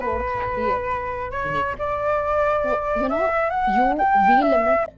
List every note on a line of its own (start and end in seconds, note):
0.00 1.31 B4
1.31 1.75 C#5
1.78 3.09 D5
3.09 3.50 E5
3.50 3.94 F#5
3.98 4.41 G5
4.41 4.85 E5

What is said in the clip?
रोड खाली है। तो you know you we limit